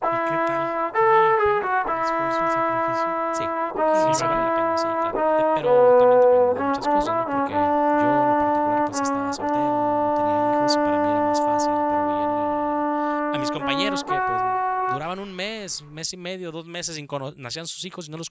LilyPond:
\new Staff \with { instrumentName = "trombone" } { \time 4/4 \tempo 4 = 128 e'2 a'4 gis'8 fis'8 | e'1 | dis'4 e'2 dis'4 | b2 cis'8 d'8 e'8 cis'8 |
d'2. cis'4 | d'1~ | d'1~ | d'4 cis'4 fis'2 | }